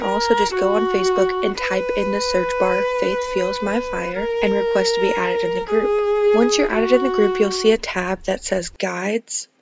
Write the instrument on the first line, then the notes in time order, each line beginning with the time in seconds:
violin
0.00 A#4
0.51 F#4
1.56 B4
4.14 A#4
5.67 G#4
6.71 F#4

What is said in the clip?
also just go on Facebook and type in the search bar Faith Fuels My Fire and request to be added in the group. Once you're added in the group, you'll see a tab that says Guides.